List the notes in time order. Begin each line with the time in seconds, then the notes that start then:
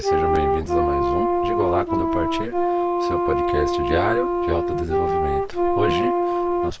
0.00 G4
0.64 F4
1.84 E4
2.47 F4
4.86 G4
5.51 F4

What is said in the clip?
sejam bem-vindos a mais um Diga Olá Quando Eu Partir, o seu podcast diário de autodesenvolvimento. Hoje, nosso